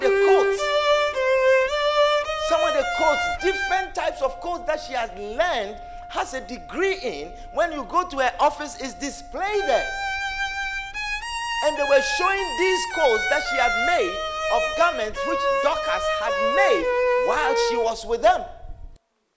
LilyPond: \new Staff \with { instrumentName = "violin" } { \time 4/4 \tempo 4 = 107 g'4 d''4 c''4 d''4 | dis''4 f''4 g''4 f''4~ | f''1~ | f''1~ |
f''4 g''2~ g''8 gis''8 | ais''4 gis''4 ais''4 fis''4 | f''4 dis''2 cis''4 | dis''4 cis''4 b'4 ais'4 | }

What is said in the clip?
the coats. Some of the coats, different types of coats that she has learned, has a degree in. When you go to her office, is displayed there. And they were showing these coats that she had made of garments which Dorcas had made while she was with them.